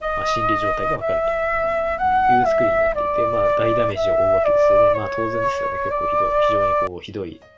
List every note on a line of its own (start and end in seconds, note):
0.00 0.98 D#5
1.00 1.98 E5
1.98 2.45 F#5
2.45 2.94 E5
2.94 3.93 D5
3.95 4.44 E5
4.44 4.93 D5
4.93 5.90 C#5
5.90 6.87 D5